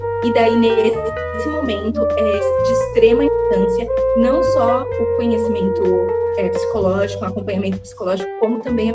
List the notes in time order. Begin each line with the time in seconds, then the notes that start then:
0.00 A#4
0.95 D#5
1.94 D5
2.39 C5
2.92 A#4
3.87 C5
4.85 A#4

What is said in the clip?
E daí, nesse momento, é de extrema importância, não só o conhecimento é, psicológico, o acompanhamento psicológico, como também a